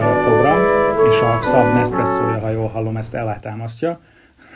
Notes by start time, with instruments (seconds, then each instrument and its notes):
0.00 tuba B3, trombone D4, horn F#4, trumpet D5
0.25 tuba A3
0.47 tuba G#3, trombone E4, horn B4
0.94 tuba A3, horn A4, trumpet C#5
1.42 tuba B3, trombone D4, horn F#4, trumpet B4
1.90 tuba F#3, trombone C#4, trumpet A4